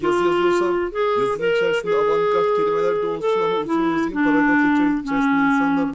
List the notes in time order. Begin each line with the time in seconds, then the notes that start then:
0.01 F4
0.92 G#4
1.38 A#4
1.83 G#4
3.20 A4
3.65 E4
4.12 D4
5.03 C#4